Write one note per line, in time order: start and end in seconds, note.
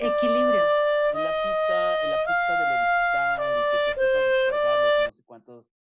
0.00 1.13 D5
1.13 2.26 D#5
2.26 3.38 F5
3.38 3.94 D5
3.96 4.51 C5
4.51 5.07 D5